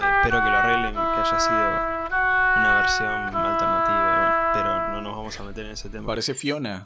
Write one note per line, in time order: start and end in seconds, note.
0.00 0.29 G4
0.29 0.89 F#4
0.94 2.09 E4
2.09 3.31 F#4
3.33 5.14 E4